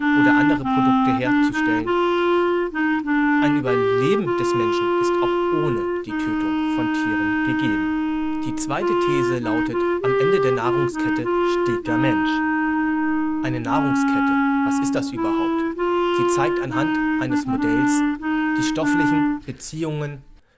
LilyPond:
\new Staff \with { instrumentName = "clarinet" } { \time 4/4 \tempo 4 = 99 d'4 c'4 d'8 dis'8 f'4~ | f'8 dis'8 d'4 g'4 f'4~ | f'2 dis'2~ | dis'2~ dis'8 f'4 dis'8 |
f'8 g'4 f'8 dis'8 f'4 dis'8~ | dis'2~ dis'8 cis'4.~ | cis'4 e'4 f'4. dis'8~ | dis'8 d'16 c'16 d'4 dis'4 d'4 | }